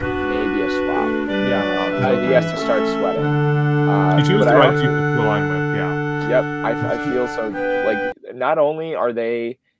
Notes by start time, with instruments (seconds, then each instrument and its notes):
0.00 double bass B3, clarinet D4 F#4 B4
0.96 double bass A3
1.27 double bass G3, clarinet B4 D5
1.57 double bass F#3
1.91 double bass G3, clarinet E5
2.24 double bass E3
2.55 double bass A3, clarinet C#4 A4
3.16 double bass D3, clarinet D4 F#5
6.86 double bass D4
7.51 double bass B3, clarinet B4 G5